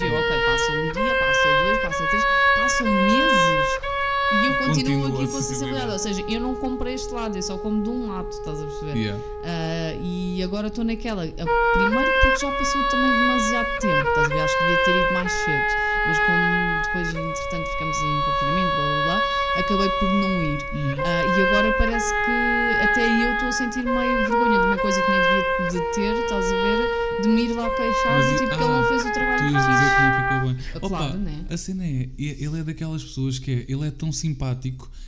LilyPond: \new Staff \with { instrumentName = "oboe" } { \time 4/4 \tempo 4 = 63 ais'4 c''4 cis''4 c''4 | cis''4 gis'2.~ | gis'1 | ais'8 c''8 cis''4. c''16 ais'16 c''4 |
gis'2 cis''2~ | cis''2 c''4 gis'4~ | gis'4 c''8 ais'8 c''4 ais'4~ | ais'4 c''4 ais'8 gis'8 g'4 | }